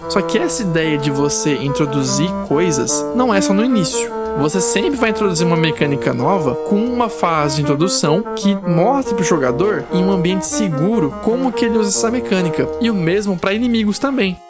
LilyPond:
\new Staff \with { instrumentName = "bassoon" } { \time 4/4 \tempo 4 = 146 e2 a2 | b8 a8 g4 a4 d4 | d'4 c'8 ais8 a4 ais4 | a4 ais4 ais,4 dis4~ |
dis2 dis'8 d'8 c'8 ais8 | a8 g8 f4 ais4 ais,4 | dis4 dis'8 d'8 c'8 ais8 gis8 f8 | ais4 ais,4 dis2 | }